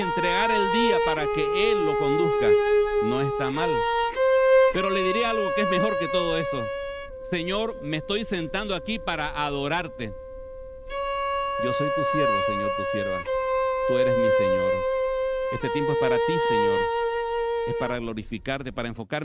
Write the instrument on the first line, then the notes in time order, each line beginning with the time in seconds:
violin
0.00 A#4
1.18 G#4
3.53 A#4
4.15 C5
4.74 C#5
7.09 C5
10.89 C#5
13.25 C5
15.59 A#4